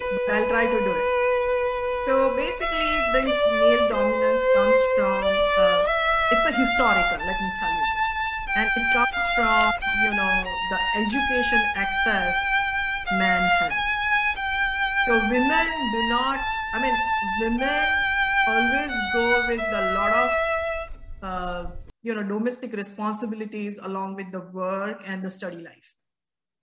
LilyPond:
\new Staff \with { instrumentName = "violin" } { \time 4/4 \tempo 4 = 92 b'1 | e''4 d''4 c''2 | d''4 e''4 f''4 a''4~ | a''4 g''4 f''4 g''8 gis''8 |
ais''4 gis''4 g''2 | f''4 gis''4 g''4. a''8 | ais''4 a''2 g''4~ | g''4 fis''4 e''2 | }